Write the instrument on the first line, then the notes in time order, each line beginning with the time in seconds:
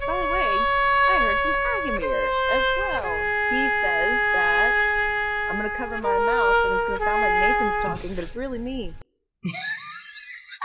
oboe
0.00 C#5
2.00 C5
3.01 G#4
6.03 A#4
7.00 G#4